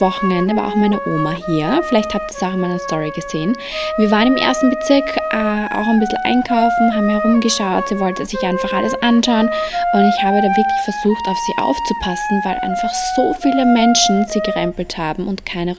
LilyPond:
\new Staff \with { instrumentName = "flute" } { \time 4/4 \tempo 4 = 130 cis''4 gis'4 cis''4 dis''4~ | dis''4 cis''2. | dis''1 | gis''4 fis''4 f''4 dis''4 |
cis''2 c''4. cis''8 | dis''4 f''4 g''4. gis''8 | ais''2 gis''4 fis''8 f''8 | fis''4 f''2 dis''4 | }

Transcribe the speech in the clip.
Wochenende war auch meine Oma hier. Vielleicht habt ihr es auch in meiner Story gesehen. Wir waren im ersten Bezirk äh, auch ein bisschen einkaufen, haben herumgeschaut. Sie wollte sich einfach alles anschauen. Und ich habe da wirklich versucht, auf sie aufzupassen, weil einfach so viele Menschen sie gerempelt haben und keine